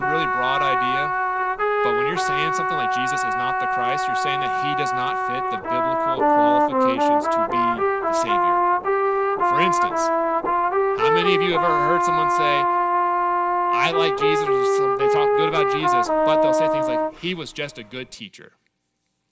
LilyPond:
\new Staff \with { instrumentName = "trombone" } { \time 4/4 \tempo 4 = 112 fis'2. gis'4 | fis'1~ | fis'2~ fis'8 e'4 d'8~ | d'8 c'8 d'8 e'8 f'8 g'8 e'8 f'8~ |
f'8 g'4 f'4 e'4 f'8 | g'8 a'8 g'8 f'2~ f'8~ | f'2 g'8 gis'8 g'4 | gis'4 g'8 f'8 dis'2 | }